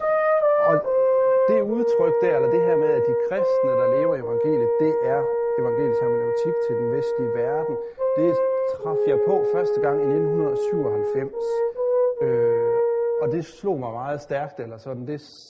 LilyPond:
\new Staff \with { instrumentName = "horn" } { \time 4/4 \tempo 4 = 143 dis''4 d''4 c''2 | ais'1 | c''2 ais'2~ | ais'1~ |
ais'2. c''4~ | c''4 gis'2.~ | gis'2. ais'4 | b'4 ais'2. | }